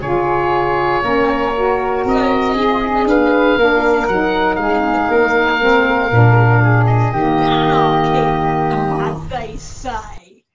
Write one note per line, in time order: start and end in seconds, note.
0.00 1.02 C#3
0.00 1.02 F4
0.00 1.02 G#4
0.00 2.04 C#5
1.02 2.03 A#3
1.02 1.53 C#4
1.02 2.53 A#4
1.55 2.57 F#4
2.04 3.04 C4
2.04 3.08 D#5
2.53 3.04 G#4
2.53 3.58 G#4
3.04 3.55 D4
3.04 3.57 B4
3.04 4.07 F5
3.57 4.07 A#3
3.57 4.09 D4
3.57 4.59 A#4
4.07 4.57 F#3
4.07 5.59 D#4
4.07 4.55 F#5
4.55 5.08 G#3
4.55 5.10 G#4
4.55 6.84 F5
5.08 6.10 A#3
5.08 6.62 A#4
5.59 6.10 C4
6.11 7.12 A#2
6.11 7.13 D4
6.62 7.12 G#4
6.86 9.15 D#5
7.12 9.15 D#3
7.12 9.18 A#3
7.12 9.15 G4